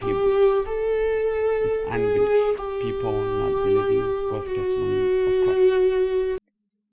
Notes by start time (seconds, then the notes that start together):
0.01 G4
0.66 A4
1.91 G#4
2.57 G4
4.46 F#4